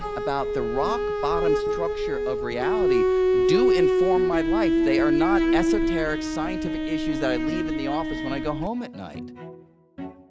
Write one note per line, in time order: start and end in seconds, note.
0.00 2.60 G#4
2.60 4.32 F#4
4.32 6.06 E4
6.07 8.67 D#4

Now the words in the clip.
about the rock bottom structure of reality do inform my life. They are not esoteric scientific issues that I leave in the office when I go home at night.